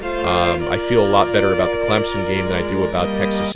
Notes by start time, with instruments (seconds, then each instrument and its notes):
0.00 cello A3, viola F4, violin C5 F5
0.58 cello A#3, violin A#4 D5
2.35 cello G#3
2.95 cello G3, viola A#3, violin D#5